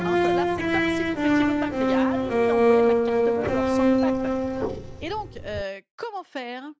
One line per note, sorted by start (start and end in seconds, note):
0.00 0.58 F4
0.58 1.15 E4
1.15 1.72 D4
1.72 2.29 C4
2.29 3.45 A#3
3.46 4.62 C4